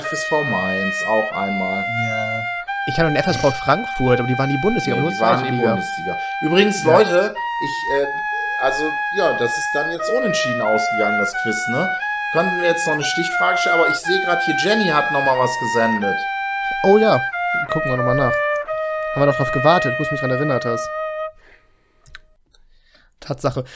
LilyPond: \new Staff \with { instrumentName = "trumpet" } { \time 4/4 \tempo 4 = 90 dis''2 f''2 | g''1~ | g''2. ais''4 | gis''2. dis''4 |
f''4 fis''4 gis''4. fis''8 | f''4 g''4 gis''4 ais''4 | g''2 f''8 dis''8 d''4 | dis''1 | }